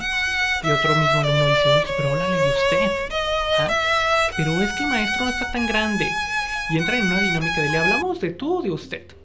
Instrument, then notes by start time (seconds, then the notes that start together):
violin
0.00 F#5
0.63 E5
1.23 D5
1.86 C#5
3.10 D#5
3.68 E5
4.31 F#5
5.56 G#5
6.78 F#5
7.41 G#5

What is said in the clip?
y otro mismo alumno dice, oye, pero háblale de usted. Pero es que el maestro no está tan grande. Y entra en una dinámica de le hablamos de tú o de usted.